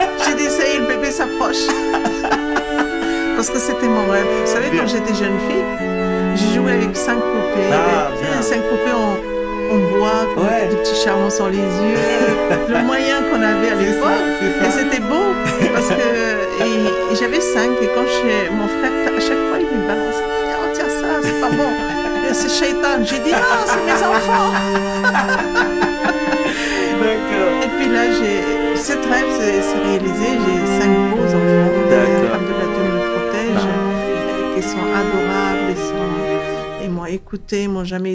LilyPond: <<
  \new Staff \with { instrumentName = "violin" } { \time 4/4 \tempo 4 = 52 d''4 a''4 fis''4 d''4 | e''2 d''4 cis''4 | b'4 cis''4 d''4 e''4 | fis''4 e''8 d''8 cis''4 d''4 |
e''4 fis''4 a''2 | ais''2 a''4 f''4~ | f''4 dis''4 f''4 c''4 | d''4 dis''4 f''4 dis''4 | }
  \new Staff \with { instrumentName = "violin" } { \time 4/4 a'2. b'4~ | b'4 a'8 gis'8 fis'8 gis'8 a'4 | b'4 a'4 gis'4 a'4~ | a'4 b'4 cis''4 b'4 |
a'2. d''4~ | d''2~ d''8 c''8 ais'4~ | ais'8 a'8 g'4 f'8 g'8 gis'8 g'8 | f'4 g'4 gis'4 g'4 | }
  \new Staff \with { instrumentName = "viola" } { \time 4/4 fis'4 e'4 d'8 e'8 fis'4 | b4 cis'4 d'4 e'4~ | e'2 d'4 e'4 | d'8 cis'8 b4 fis'2 |
e'4 d'2 f'4 | g'2 f'8 dis'8 d'8 dis'8 | f'8 d'8 dis'8 d'8 c'4 f'4 | ais4. dis'4 d'8 dis'4 | }
  \new Staff \with { instrumentName = "cello" } { \time 4/4 d'4 cis'4 d'8 cis'8 b8 a8 | gis4 fis4 b4 a4 | gis4 a4 b4 cis'4 | d'4 gis4 ais4 b4 |
cis'4 d'2. | ais8 a8 g4 d'4 ais8 c'8 | d'8 ais8 c'8 ais8 gis8 g8 f8 g8 | gis8 ais8 g8 c'8 gis8 ais8 dis4 | }
>>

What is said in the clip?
J'ai dit, ça y est, le bébé s'approche. Parce que c'était mon rêve. Vous savez, Bien. quand j'étais jeune fille, j'ai joué avec cinq poupées. Ah, bien. les cinq poupées en, en bois, qu'on Ouais. mettait des petits charbons sur les yeux. le moyen qu'on avait à l'époque. Et c'était beau parce que et, et j'avais cinq et quand chez mon frère à chaque fois il me balançait il dit, oh tiens ça c'est pas bon c'est shaitan j'ai dit non c'est mes enfants D'accord. et puis là j'ai cette rêve s'est réalisé j'ai cinq beaux enfants qui D'accord. alhamdoulilah, Dieu me les protège Ah, euh, qui sont adorables et sont et m'ont écouté m'ont jamais